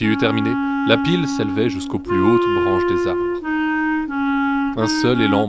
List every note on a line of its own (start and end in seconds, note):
0.01 2.05 C#4
2.06 3.41 F4
3.41 4.07 D#4
4.07 4.75 C#4
4.77 5.11 D#4
5.11 5.44 C#4